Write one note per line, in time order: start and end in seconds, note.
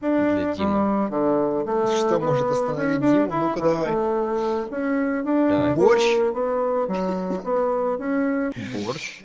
0.02 0.57 D4
0.57 1.10 G3
1.10 1.65 D3
1.65 2.19 A3
2.19 2.74 B3
2.76 3.00 C#4
3.00 3.28 D4
3.30 3.57 E4
3.58 3.84 E3
3.84 4.67 A3
4.70 5.24 C#4
5.24 5.78 D4
5.78 6.33 A#3
6.33 6.87 B3
6.87 7.42 F#3
7.43 7.98 B3
7.98 8.52 C#4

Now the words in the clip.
для Димы. Что может остановить Диму? Ну-ка давай. Давай. Борщ. Борщ.